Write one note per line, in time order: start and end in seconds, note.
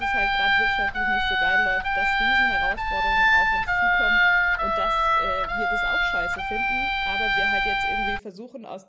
0.00 0.91 G5
0.94 1.83 F#5
1.83 2.74 G5
2.77 3.67 A5
3.67 4.57 F5
4.57 5.47 E5
5.47 6.37 F5
6.37 8.19 G5